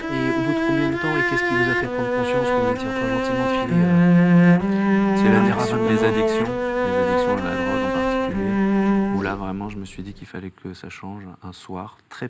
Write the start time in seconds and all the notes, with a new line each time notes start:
0.00 E4
0.92 F4
1.84 B3
2.76 C4
3.69 F3
4.60 G3
5.53 A3
6.46 B3
7.38 C4
8.32 G3